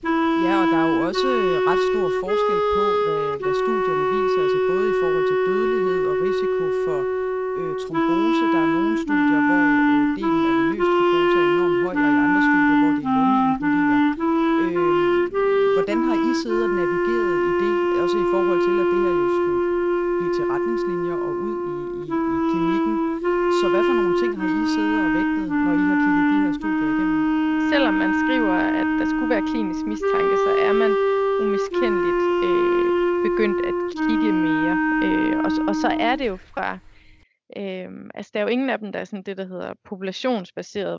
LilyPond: \new Staff \with { instrumentName = "clarinet" } { \time 4/4 \tempo 4 = 53 e'4 fis'4 gis'4 fis'4~ | fis'2. e'4 | d'4 e'8 f'4 d'4 c'8 | d'8 e'8 f'8 g'8 e'8 f'4.~ |
f'2.~ f'8 e'8~ | e'8 f'4 dis'4 d'4 dis'8~ | dis'2~ dis'8 g'4. | f'2 dis'2 | }